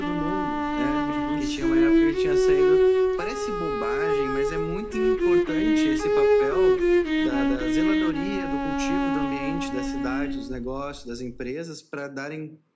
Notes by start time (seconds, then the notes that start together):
0.00 D4
1.62 E4
2.13 F#4
3.17 G#4
4.91 F#4
5.19 F4
5.47 D#4
5.99 G#4
6.51 F#4
6.78 F4
7.05 D#4
7.30 C#4
7.60 D#4
8.13 C#4